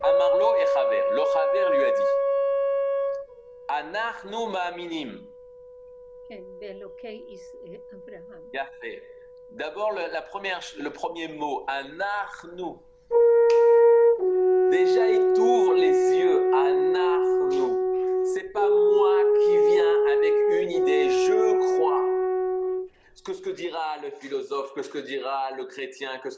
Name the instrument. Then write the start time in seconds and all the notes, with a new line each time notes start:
horn
0.00 C#5
3.27 B4
13.11 A#4
14.19 F#4
18.55 G#4
20.71 F#4